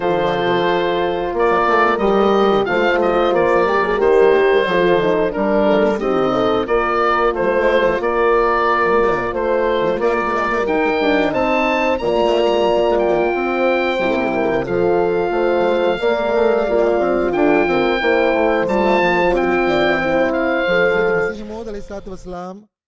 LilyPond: <<
  \new Staff \with { instrumentName = "oboe" } { \time 4/4 \tempo 4 = 90 c''2 d''4 dis''4 | f''8 dis''8 d''4 c''2 | ais'4 dis''4 d''4 c''4 | d''2 c''4 d''4 |
g''4 a''4 ais''4. g''8~ | g''2 f''2~ | f''2 g''2 | a''4 g''4. f''4. | }
  \new Staff \with { instrumentName = "horn" } { \time 4/4 a'2 ais'2 | c''4. ais'4. a'4 | ais'8 a'8 g'8 a'8 ais'4 c''4 | ais'2 c''4 ais'4~ |
ais'4 c''4 d''2 | c''4. ais'8 a'4 c''4 | d''2 a'8 ais'8 c''4~ | c''4. d''8 c''2 | }
  \new Staff \with { instrumentName = "horn" } { \time 4/4 f'2. g'4 | f'4. g'16 gis'16 g'4 f'8 dis'8 | d'4 dis'4 f'2~ | f'1 |
dis'2 f'2~ | f'4 e'4 f'2 | ais'4 f'2 e'4 | f'2 e'4 a'4 | }
  \new Staff \with { instrumentName = "bassoon" } { \time 4/4 f2 ais8 a8 g4 | a4 ais4 dis4 f4 | g4 c'4 ais4 a4 | ais2 a4 ais4 |
dis'8 d'8 c'4 ais2 | c'4 c4 f4 a4 | ais8 a8 ais8 c'8 d'8 c'8 ais8 a8 | g8 f8 c'2 f4 | }
>>